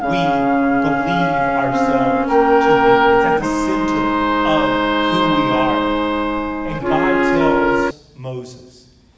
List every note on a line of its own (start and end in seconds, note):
0.00 1.15 C#3
0.00 3.36 C#4
0.00 2.26 G#4
0.00 2.27 F5
1.16 1.71 C#4
1.71 2.27 C4
2.26 3.39 A#3
2.26 3.40 A#4
2.26 3.41 G5
3.36 6.79 G#3
3.36 6.76 D#4
3.36 6.81 C5
3.36 7.91 G#5
6.80 7.91 C#4
6.80 7.91 F4
6.80 7.38 G#4
7.38 7.91 A#4